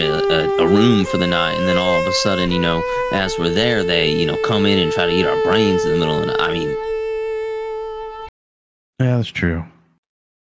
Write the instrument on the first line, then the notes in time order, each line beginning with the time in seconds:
violin
0.00 G4
1.04 C5
2.49 B4
3.24 A4